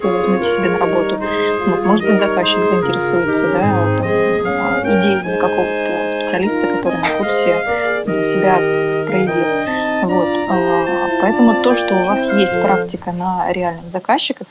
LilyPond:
<<
  \new Staff \with { instrumentName = "trumpet" } { \time 4/4 \tempo 4 = 149 cis''2. c''4~ | c''8 cis''8 dis''8 cis''8 c''4 ais'4~ | ais'4 gis'4 dis''4 f''4 | g''4 gis''2. |
ais''4 gis''8 g''8 f''2 | dis''2~ dis''8 f''8 g''4 | a''4 ais''2 a''4~ | a''4 g''4. f''4. | }
  \new Staff \with { instrumentName = "clarinet" } { \time 4/4 gis'4 ais'2 gis'4~ | gis'4 ais'4 gis'2 | g'4 dis'4 gis'2 | ais'4 c''2. |
ais'4 dis''2 d''4 | ais'2. dis''4~ | dis''4 d''4 c''2 | d''2 c''2 | }
  \new Staff \with { instrumentName = "horn" } { \time 4/4 f'2 dis'2 | f'4 dis'2 f'4 | dis'8 cis'8 c'2 cis'4~ | cis'4 dis'2. |
f'4 dis'4 c''4 ais'8 gis'8 | g'2~ g'8 gis'8 ais'4 | dis'4 f'4 g'4 f'4~ | f'2 e'4 a'4 | }
  \new Staff \with { instrumentName = "tuba" } { \time 4/4 cis'8 c'8 ais8 gis8 g4 gis4 | g8 f8 g4 gis4 cis4 | dis4 gis,4 gis4 cis'8 c'8 | ais4 gis2. |
dis'8 d'8 c'8 ais8 gis4 ais4 | dis2. dis'8 d'8 | c'4 d'4 e'4 f'8 e'8 | d'8 c'8 ais4 c'4 f4 | }
>>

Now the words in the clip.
и возьмете себе на работу. Вот, может быть, заказчик заинтересуется да, там, идеями какого-то специалиста, который на курсе себя проявил. Вот. А, поэтому то, что у вас есть практика на реальных заказчиках,